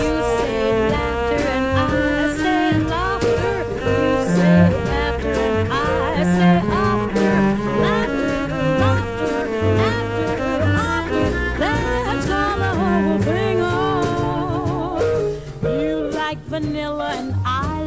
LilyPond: \new Staff \with { instrumentName = "cello" } { \time 4/4 \tempo 4 = 127 ais4 a4 ais4 c'4 | d'4 dis'4 ais2 | c'4 f4 ais4 a4 | ais4 f4 gis4 g4 |
gis4 cis'4 c'4 ais4 | a4 ais4 c'8 d'8 e'8 c'8 | f'8 d'8 b8 cis'8 d'8 ais8 g4 | a4 d2. | }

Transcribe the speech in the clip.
You say laughter and I say laughter. You say after and I say after. Laughter, laughter, after, after. Let's call the whole thing off. You like vanilla